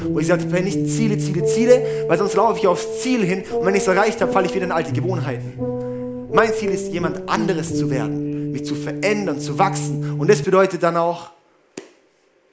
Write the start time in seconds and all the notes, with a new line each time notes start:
0.00 E3
0.68 D3
1.37 A3
3.50 A#3
4.21 B3
4.89 B2
5.58 B3
6.30 A3
6.62 G3
7.00 F#3
7.32 E3
7.69 D3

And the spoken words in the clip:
Wo ich sagte, nicht Ziele, Ziele, Ziele, weil sonst laufe ich aufs Ziel hin und wenn ich es erreicht habe, falle ich wieder in alte Gewohnheiten. Mein Ziel ist, jemand anderes zu werden, mich zu verändern, zu wachsen. Und das bedeutet dann auch,